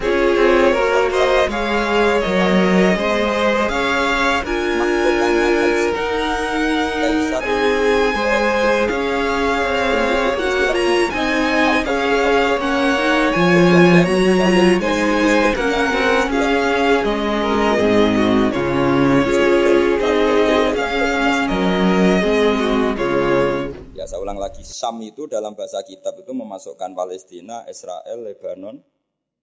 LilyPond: <<
  \new Staff \with { instrumentName = "violin" } { \time 4/4 \tempo 4 = 81 cis''4. dis''8 f''4 dis''4~ | dis''4 f''4 gis''2 | fis''2 gis''2 | f''2 fis''8 ais''8 gis''4 |
f''4 fis''4 gis''4 ais''4 | gis''4 fis''4 f''4 dis''4~ | dis''4 cis''2 dis''4 | f''4 dis''2 cis''4 | }
  \new Staff \with { instrumentName = "violin" } { \time 4/4 gis'4 ais'8 c''8 cis''2 | c''4 cis''4 ais'2~ | ais'2 gis'4 c''4 | cis''2. dis''4 |
cis''1 | c''4 ais'4 gis'4. ais'8 | gis'8 fis'8 f'4 gis'2~ | gis'4 ais'4 gis'8 fis'8 f'4 | }
  \new Staff \with { instrumentName = "viola" } { \time 4/4 f'4 fis'4 gis'4 ais'4 | gis'2 f'2 | dis'2. gis'4~ | gis'2 fis'8 f'8 dis'4 |
gis'4 cis'8 dis'8 f'4 fis'8 f'8 | dis'4 cis'2. | c'4 cis'4 f'4 dis'4 | cis'2 c'4 gis4 | }
  \new Staff \with { instrumentName = "cello" } { \time 4/4 cis'8 c'8 ais4 gis4 fis4 | gis4 cis'4 d'2 | dis'2 c'4 gis4 | cis'4 c'4 ais4 c'4 |
cis'4 ais4 f4 fis4 | gis4 ais8 c'8 cis'4 gis4 | gis,4 cis4 cis'4 c'4 | cis'4 fis4 gis4 cis4 | }
>>